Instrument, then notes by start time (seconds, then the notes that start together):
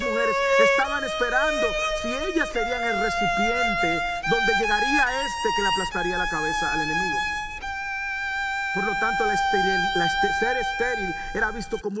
violin
0.00 C#5
0.84 D#5
2.55 F5
4.22 G5
4.63 G#5
5.06 A#5
5.91 G#5
7.61 G5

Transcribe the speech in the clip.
mujeres estaban esperando si ellas serían el recipiente donde llegaría este que le aplastaría la cabeza al enemigo. Por lo tanto, la, ser estéril era visto como